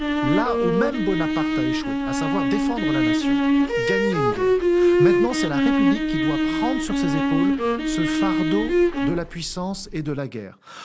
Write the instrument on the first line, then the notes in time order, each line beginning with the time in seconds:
viola
0.00 D4
0.45 A#3
0.93 D#4
1.83 C#4
2.76 D#4
3.21 C#4
3.69 A#4
4.12 G#4
4.36 F#4
4.61 F4
5.29 D#4
5.51 C#4
5.94 D#4
6.89 C#4
7.58 A#3
7.78 D#4
8.68 F4
8.93 C#4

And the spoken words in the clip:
là où même Bonaparte a échoué, à savoir défendre la nation, gagner une guerre. Maintenant, c'est la République qui doit prendre sur ses épaules ce fardeau de la puissance et de la guerre.